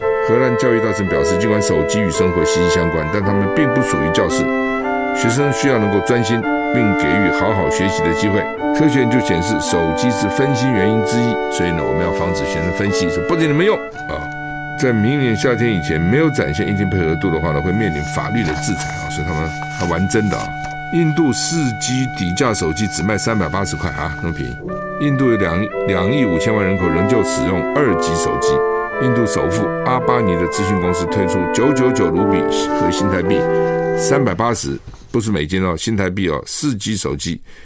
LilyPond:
<<
  \new Staff \with { instrumentName = "trumpet" } { \time 4/4 \tempo 4 = 56 e''2 c''4 d''4 | e''8 f''8 g''4 f''4 e''4 | fis''4 g''4 fis''4 e''4~ | e''4 fis''2.~ |
fis''1~ | fis''2. d''4 | e''2 d''2 | c''4 b'4 a'4 g'4 | }
  \new Staff \with { instrumentName = "horn" } { \time 4/4 c''4 b'4 a'4 g'4~ | g'4 a'2.~ | a'4 b'4 fis'4 b'4 | a'1~ |
a'1~ | a'1 | b'4 g'8 fis'8 gis'8 a'8 b'4~ | b'8 a'4 g'4 fis'8 g'4 | }
  \new Staff \with { instrumentName = "trombone" } { \time 4/4 a'4 e'2 d'4 | c'8 d'8 e'4 d'4 a4 | d'1 | cis'4 d'2.~ |
d'1~ | d'1~ | d'4 e'4 f'4 e'4~ | e'8 fis'16 e'16 d'8 e'8 a8 d'16 c'16 b4 | }
  \new Staff \with { instrumentName = "tuba" } { \time 4/4 a4 gis4 a4 b4 | c'4 cis'4 d'4 cis'4 | d'4 b4 a4 g4 | a4 d2.~ |
d1~ | d2. fis4 | g4 c'4 b8 a8 gis8 e8 | a4 b8 c'8 d'4 e4 | }
>>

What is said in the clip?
荷兰教育大臣表示，尽管手机与生活息息相关，但他们并不属于教室。学生需要能够专心，并给予好好学习的机会。科学研究显示，手机是分心原因之一，所以呢，我们要防止学生分析，说不仅你们用啊。在明年夏天以前没有展现硬件配合度的话呢，会面临法律的制裁啊。所以他们还玩真的啊。印度四 G 底价手机只卖三百八十块啊，那么便宜。印度有两两亿五千万人口仍旧使用二级手机。印度首富阿巴尼的咨询公司推出九九九卢比和新台币三百八十，不是美金哦，新台币哦，四 G 手机